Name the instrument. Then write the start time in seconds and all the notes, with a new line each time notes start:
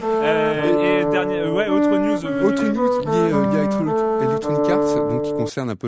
bassoon
0.00 A3
0.56 D3
1.65 D4
2.22 C#4
2.74 B3
3.05 A3
3.30 G3
3.85 A3
4.41 D3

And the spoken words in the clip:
Euh, et, dernier, euh, ouais, autre news. venue Autre news liée, euh, liée à Electro- Electronic Arts, donc qui concerne un peu